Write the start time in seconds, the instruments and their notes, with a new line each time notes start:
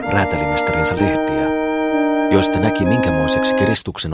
0.00 tuba A#3, trombone D4, horn A#4, trumpet F5
0.96 tuba D#4, trombone D#4, trumpet G5
1.89 tuba D4
2.81 tuba C4, horn C5, trumpet G#5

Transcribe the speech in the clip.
räätälimestarinsa lehtiä, joista näki minkämoiseksi Kristuksen